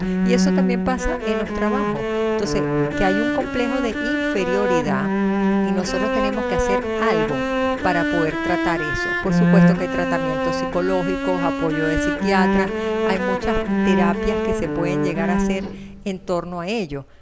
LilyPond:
\new Staff \with { instrumentName = "cello" } { \time 4/4 \tempo 4 = 123 fis2 b8 a8 gis4 | a4 d4 d'4 cis'4 | d'4 b4 g2 | c'4 b4 a4 c'4 |
d'4 e'4 f'4 f4 | c'2 cis'2 | d'4 g4 a4 b8 a8 | g4 a4 d4 g4 | }